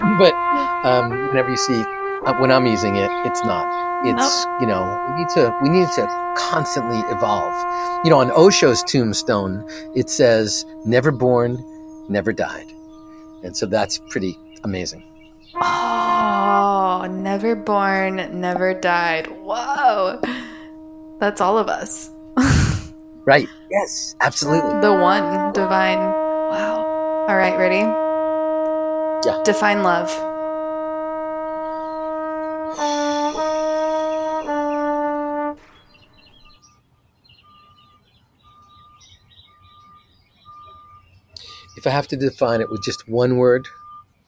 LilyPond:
\new Staff \with { instrumentName = "trombone" } { \time 4/4 \tempo 4 = 54 f'4 g'4 f'2~ | f'1 | dis'1~ | dis'2 f'4 dis'4~ |
dis'1~ | dis'2 d'4 dis'4~ | dis'1~ | dis'4. d'8 dis'4 d'4 | }